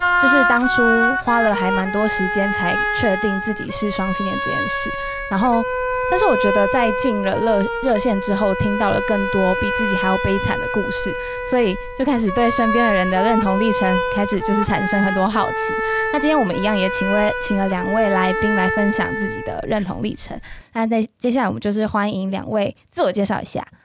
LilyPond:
\new Staff \with { instrumentName = "oboe" } { \time 4/4 \tempo 4 = 98 f'4 fis'4 gis'8 ais'8 gis'4~ | gis'2 cis''2~ | cis''4 b'2. | ais'4 b'2.~ |
b'1 | cis''4. a'8 b'4. a'8 | gis'4 a'2 b'4~ | b'4 a'2. | }